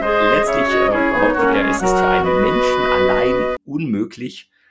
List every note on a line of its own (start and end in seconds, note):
0.00 0.45 G#3
0.00 0.66 G#4
0.00 0.45 C5
0.00 0.46 D#5
0.45 0.90 C#3
0.45 0.91 C#5
0.45 0.69 E5
0.66 0.88 F#4
0.66 0.91 D#5
0.91 1.12 C#4
0.91 1.13 E4
0.91 1.33 G#4
0.91 1.79 C#5
1.12 1.35 B3
1.12 1.36 D#4
1.33 1.59 A#3
1.33 1.80 C#4
1.33 1.56 F#4
1.56 1.80 G#3
1.56 1.78 G#4
1.79 2.23 F#3
1.79 3.57 F#4
1.79 2.24 A#4
1.79 2.24 F#5
2.23 3.57 B3
2.23 3.57 B4
2.23 3.57 D#5